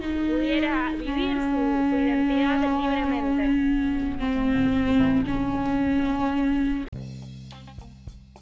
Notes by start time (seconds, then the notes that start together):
0.00 D#4
1.05 C#4
4.19 C4
5.27 C#4